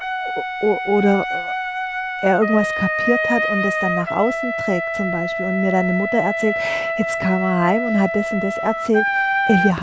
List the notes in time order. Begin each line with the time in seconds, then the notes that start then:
0.00 F#5
2.41 D#5
4.05 E5
8.93 G5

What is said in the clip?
oder er irgendwas kapiert hat und das dann nach außen trägt zum Beispiel und mir dann eine Mutter erzählt, jetzt kam er heim und hat das und das erzählt, ey, wir